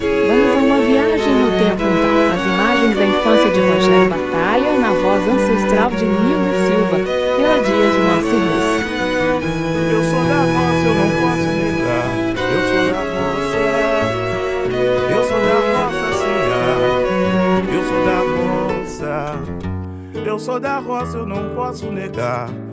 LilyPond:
<<
  \new Staff \with { instrumentName = "violin" } { \time 4/4 \tempo 4 = 102 cis''2 dis''4 e''4 | fis''4 d''4 cis''4 b'4~ | b'2 cis''2 | dis''4 e''4 fis''2 |
gis''1~ | gis''4 fis''4 e''2~ | e''4 dis''4 e''4 fis''8 e''8 | dis''4 cis''4 b'2 | }
  \new Staff \with { instrumentName = "violin" } { \time 4/4 gis'4 a'2 b'4 | cis''4 fis'8 b'4 ais'8 fis'4~ | fis'4 b'4 ais'2 | b'2 cis''4 b'4~ |
b'1~ | b'4 c''4 cis''2~ | cis''4 b'2 cis''4~ | cis''8 b'4 ais'8 fis'2 | }
  \new Staff \with { instrumentName = "viola" } { \time 4/4 e'2 fis'4 e'4 | cis'4 d'8 e'8 fis'4 d'4~ | d'2 fis'2~ | fis'4 e'2 dis'4 |
e'1~ | e'4 fis'4 gis'2 | fis'2 gis'4 fis'4~ | fis'2 dis'4 b4 | }
  \new Staff \with { instrumentName = "cello" } { \time 4/4 cis'8 b8 a4 gis8 fis8 gis4 | ais4 b4 fis4 b4~ | b4 g4 fis2 | b4 gis4 a4 b4 |
e1 | e'4 dis'4 cis'2 | ais4 b4 gis4 ais4 | b4 fis4 b4 dis4 | }
>>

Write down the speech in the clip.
Vamos a uma viagem no tempo então. As imagens da infância de Rogério Batalha na voz ancestral de Mingo Silva, melodia de Moacir Luz. Eu sou da roça, eu não posso negar. Eu sou da roça. Eu sou da roça, sim, ah. Eu sou da roça. Eu sou da roça, eu não posso negar.